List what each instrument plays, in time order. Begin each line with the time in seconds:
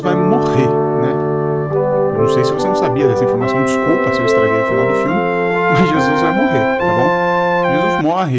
0.00 tuba D3, trombone A3, horn F#4, trumpet D5
1.69 tuba G3, trombone B3, horn G4
2.14 tuba A3, trombone C4
2.55 tuba B3, trombone D4
2.96 tuba G3, trombone B3
3.40 tuba C4, trombone C4, trumpet E5
3.83 tuba B3
4.21 tuba A3, horn C5
4.66 tuba G3, horn A#4
5.08 tuba F3, horn A4, trumpet F5
5.54 trombone F4
5.93 tuba C4, horn A#4, trumpet G5
6.33 trombone E4, horn C5
6.78 tuba F3, trombone F4, trumpet A5
7.63 trumpet G5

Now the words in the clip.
vai morrer, né? não sei se você não sabia dessa informação, desculpa se eu estraguei o final do filme, mas Jesus vai morrer, tá bom? Jesus morre,